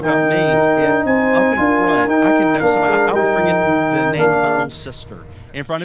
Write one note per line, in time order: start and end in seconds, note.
0.00 0.52 D#3
0.00 1.56 D#4
0.00 1.04 A#4
0.00 1.05 G5
0.53 0.79 D#4
0.80 1.04 D4
1.04 1.56 C4
1.04 1.58 C5
1.04 2.09 G#5
1.56 2.06 D4
1.56 2.08 F4
1.56 4.42 A#4
2.06 2.58 D#4
2.06 2.60 D#4
2.06 2.59 G5
2.59 2.87 A#3
2.59 3.12 D4
2.59 3.11 F5
2.87 3.12 G#3
3.13 3.39 G3
3.13 4.16 D#4
3.13 4.17 G5
3.39 3.63 F3
3.63 4.15 D#3
4.16 4.68 A#3
4.16 4.68 D4
4.16 4.70 F5
4.42 4.68 G#4